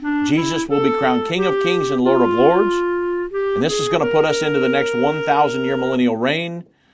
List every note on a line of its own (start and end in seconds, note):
0.00 0.33 D4
0.33 0.67 E4
0.67 1.34 A4
1.36 2.02 G4
2.02 3.30 F4
3.30 3.63 G4
3.66 3.99 G#4
3.99 5.99 A#4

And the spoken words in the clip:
Jesus will be crowned King of Kings and Lord of Lords. And this is going to put us into the next 1,000 year millennial reign